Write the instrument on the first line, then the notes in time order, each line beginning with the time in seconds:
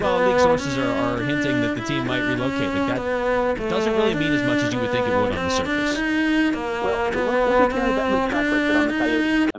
cello
0.02 B3
0.58 C#4
1.17 D4
1.77 E4
2.08 D4
2.38 C#4
2.96 B3
3.58 A3
4.13 D4
4.72 B3
5.36 C4
5.65 D4
5.95 D#4
6.53 A#3
7.14 B3
7.70 C4
8.32 D4
8.89 D#4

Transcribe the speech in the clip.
"Well, league sources are, are hinting that the team might relocate." Like that doesn't really mean as much as you would think it would on the surface. Well, look look at Gary Bettman's track record on the Coyotes. I